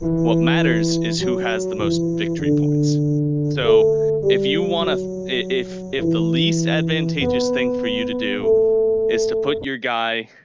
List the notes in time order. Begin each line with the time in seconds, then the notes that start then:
0.01 E3
1.18 F#3
1.79 E3
2.38 D3
3.63 A3
4.22 G3
4.78 F#3
5.99 E3
7.21 B3
8.41 A3